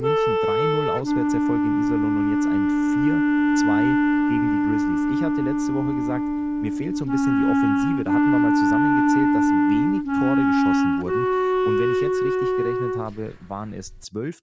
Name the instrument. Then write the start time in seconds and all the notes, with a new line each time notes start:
clarinet
0.00 A4
1.02 D4
7.04 C#4
8.04 D4
10.03 C#4
11.04 F#4